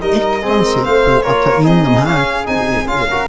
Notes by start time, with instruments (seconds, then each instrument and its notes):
0.00 tuba G3, trombone D#4, flute A#4, violin D#5
0.41 tuba G#3, trombone C4, flute G#4
0.64 flute A#4
0.84 tuba A3, flute C5, violin F5
1.21 tuba A#3, trombone F4, flute A#4, violin C#5
1.62 tuba C4, trombone D#4, flute G#4, violin D#5
2.05 trombone C#4, tuba C#4, violin F5
2.45 tuba C4, trombone D#4, violin G#5
2.86 tuba C#4, trombone F4, violin F5
3.09 trombone F#4, flute A#4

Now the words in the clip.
expansivt på att ta in de här eh, eh